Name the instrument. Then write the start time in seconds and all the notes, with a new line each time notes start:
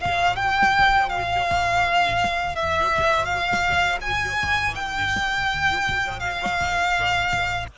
violin
0.00 F5
0.36 G5
1.09 F5
2.55 E5
3.25 F5
4.01 G#5
4.75 G5
6.19 F5